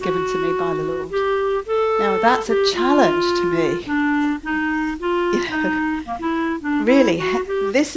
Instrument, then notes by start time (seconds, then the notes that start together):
clarinet
0.00 F#4
1.09 G4
1.65 A4
2.47 G4
2.74 F4
3.84 D4
4.42 D#4
4.99 F4
5.47 D#4
6.05 A#3
6.19 E4
6.60 D4
6.85 E4
7.16 F#4
7.46 G4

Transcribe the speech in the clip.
given to me by the Lord. Now, that's a challenge to me. You know, really, this